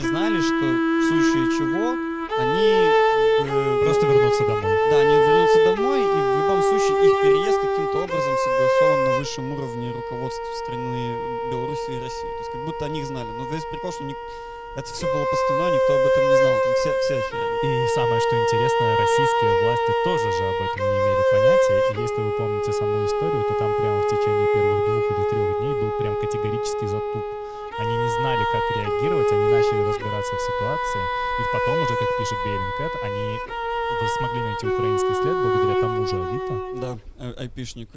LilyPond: \new Staff \with { instrumentName = "violin" } { \time 4/4 \tempo 4 = 52 e'2 a'4 gis'4 | a'4 g'2 c''4 | ais'1~ | ais'4 c''2 ais'4~ |
ais'2 c''4 gis'4~ | gis'1 | ais'4 gis'4 b'2~ | b'4 ais'4 fis'2 | }